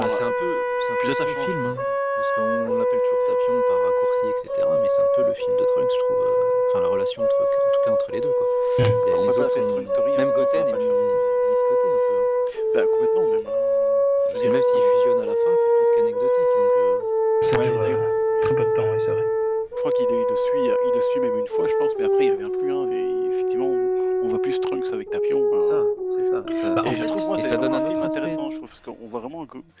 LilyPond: \new Staff \with { instrumentName = "horn" } { \time 4/4 \tempo 4 = 67 b'2 cis''4 b'4~ | b'4 cis''4 b'2 | cis''4 b'2 cis''4 | b'2 a'4 cis''4 |
b'4 ais'4 b'4 a'4~ | a'2 b'2 | a'8 g'8 fis'2. | gis'4 fis'8 e'8 dis'2 | }